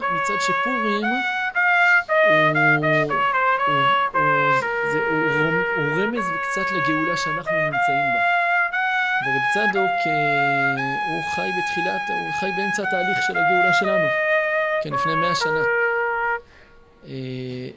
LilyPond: \new Staff \with { instrumentName = "trumpet" } { \time 4/4 \tempo 4 = 117 cis''2 fis''4 f''4 | dis''4 f''8 dis''8 cis''8 c''8 cis''4 | c''4 ais'2. | cis''2~ cis''8 dis''8 f''4~ |
f''4 fis''4 gis''4 f''4~ | f''4 gis''2.~ | gis''4 fis''4 f''4 dis''4~ | dis''4 cis''4 ais'2 | }